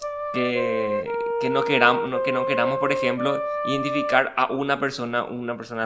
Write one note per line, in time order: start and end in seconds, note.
0.00 0.53 D5
0.53 1.04 C5
1.04 2.09 A#4
2.11 3.15 C5
3.15 4.21 D5